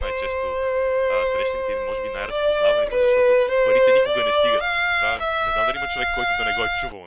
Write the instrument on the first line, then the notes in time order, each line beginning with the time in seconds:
violin
0.01 C5
2.29 D5
2.91 B4
3.49 C5
4.05 D5
4.60 F5
5.19 E5
5.74 F5